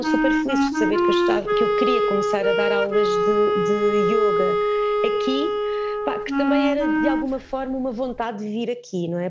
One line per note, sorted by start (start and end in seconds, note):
0.00 0.45 D#4
0.45 0.69 C#4
0.71 0.91 D#4
0.91 1.39 F4
1.45 2.39 G#4
2.39 2.87 A#4
2.89 6.27 G#4
6.27 6.76 C#4
6.76 7.24 D#4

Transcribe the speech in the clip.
super felizes de saber que eu, estava, que eu queria começar a dar aulas de, de yoga aqui pá, que também era de alguma forma uma vontade de vir aqui, não é?